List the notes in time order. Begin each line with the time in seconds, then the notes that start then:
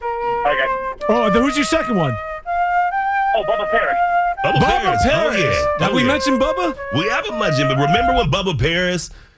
0.01 A#4
0.46 C5
1.00 D5
1.45 D#5
2.45 F5
2.90 G5
3.39 D#5
3.86 F5
4.36 G5
4.85 F5
5.08 D#5
5.33 D5
5.78 C5
6.76 C#5
7.28 D#5
7.76 F5